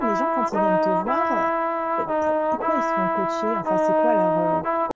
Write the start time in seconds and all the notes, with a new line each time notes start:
0.00 E4
0.54 D#4
1.07 E4
2.07 D#4
2.61 E4
3.64 D#4
4.64 E4